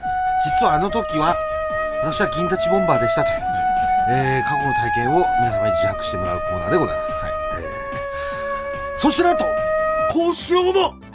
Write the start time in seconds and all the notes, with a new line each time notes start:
0.00 F#5
0.87 D#5
2.54 E5
3.39 F#5
4.22 G#5
5.07 F#5
5.50 E5
5.91 D#5
7.61 C#5
9.29 D#5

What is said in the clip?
実はあの時は、私は銀立ちボンバーでしたとい、えー、過去の体験を皆様に自白してもらうコーナーでございます。はいえー、そしてなんと、公式ロゴも